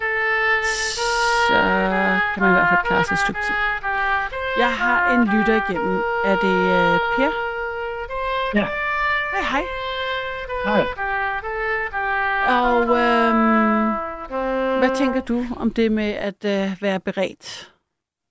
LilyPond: \new Staff \with { instrumentName = "oboe" } { \time 4/4 \tempo 4 = 126 a'2 ais'2 | gis'4 f'4 ais'8 g'8 gis'4 | g'4 c''4 f'4 g'4 | ais'1~ |
ais'4 c''4 d''2 | c''2 b'4 g'4 | a'4 g'4. f'8 e'4~ | e'2 c'2 | }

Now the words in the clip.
så kan man i hvert fald klare sig et stykke tid. Jeg har en lytter igennem. Er det øh, Per? Ja, Hej, hej. hej. Og øhm, hvad tænker du om det med at øh, være beredt?